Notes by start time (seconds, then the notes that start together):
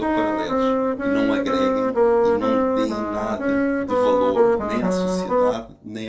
0.00 D#4
0.47 C4
0.98 C#4
1.45 C4
1.94 A#3
2.40 C4
2.88 G#3
3.38 C#4
3.87 B3
4.33 A#3
4.58 G#3
4.81 F#3
5.27 B3